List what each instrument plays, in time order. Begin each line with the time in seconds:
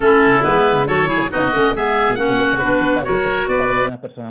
0.00 tuba A3, clarinet C#4, oboe E4 A4
0.42 tuba G#3, clarinet B3, oboe B4
0.87 tuba F#3, clarinet F#4, oboe A4 C#5
1.06 clarinet E4, oboe G#4
1.30 tuba B3, clarinet D#4, oboe F#4 D#5
1.52 tuba A3, clarinet C#4
1.74 tuba G#3, clarinet B3, oboe G#4 E5
2.15 tuba A#3, clarinet C#4, oboe F#4 F#5
2.58 tuba B3, clarinet D4, oboe B4
3.02 tuba F#3, clarinet F#4, oboe A#4 C#5
3.47 tuba B3, oboe B4 D5